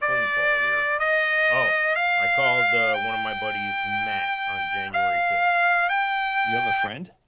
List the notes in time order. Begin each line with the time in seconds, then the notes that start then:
0.00 D5
0.99 D#5
1.95 F5
2.93 G5
4.93 F5
5.89 G5